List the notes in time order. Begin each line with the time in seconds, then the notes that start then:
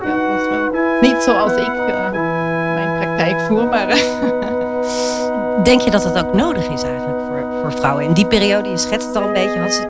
0.00 D#4 F#4 B4 F#5
0.72 E4 G#5
1.43 B3 F#5
1.77 D#4
2.12 E3 E4 G#5
3.53 B3 D#4 F#5
9.18 G#4 D#5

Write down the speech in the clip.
het was wel niet zoals ik uh, mijn praktijk voer. Maar Denk je dat dat ook nodig is eigenlijk voor, voor vrouwen? In die periode, je schetst het al een beetje, had ze het